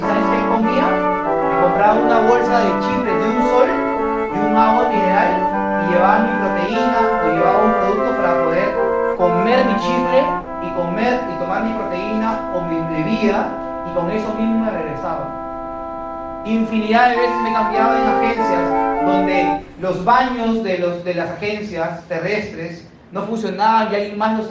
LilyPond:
<<
  \new Staff \with { instrumentName = "flute" } { \time 4/4 \tempo 4 = 98 a'4 d''4 e''4 fis''4 | e''2. fis''4 | a''4 g''2 f''4~ | f''4 e''4 c''4 f''8 g''8 |
a''4 g''2.~ | g''1~ | g''1 | a''4 g''4 a''8 g''8 f''8 g''8 | }
  \new Staff \with { instrumentName = "flute" } { \time 4/4 e'4 a'4 g'4 fis'4 | b'4 a'2.~ | a'4 b'2 c''4 | d''4 c''4~ c''16 g'16 c''4.~ |
c''1~ | c''1~ | c''1~ | c''4. ais'8 a'2 | }
  \new Staff \with { instrumentName = "trombone" } { \time 4/4 cis'4 d'4~ d'16 cis'8. d'4~ | d'4 cis'8 d'8 e'8 cis'8 d'4~ | d'2. a'4 | g'2 e'4 f'4~ |
f'4 e'2.~ | e'1~ | e'1 | f'4 g'4 e'4 d'4 | }
  \new Staff \with { instrumentName = "bassoon" } { \time 4/4 g4 fis4 e4 d4 | g4 a8 b8 cis'8 a8 d'4 | fis4 g2 a4 | b4 c'4~ c'16 ais8. a8 g8 |
f4 c'2.~ | c'1~ | c'1 | f'4 c'4 cis'4 d'4 | }
>>